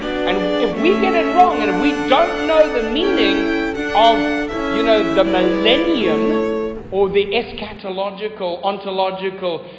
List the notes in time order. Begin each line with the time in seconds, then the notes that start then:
0.00 B3 D4 F#4 D5
0.36 G#4
0.71 A3 C#4 A4 E5
1.49 D4 F#5
2.97 C#4 E4 G5
3.74 D4 F#5
4.48 C#4 E4 E5
5.25 G#3 B4 D5
5.99 A3 A4 C#5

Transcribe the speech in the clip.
and if we get it wrong, and if we don't know the meaning of you know the millennium or the eschatological, ontological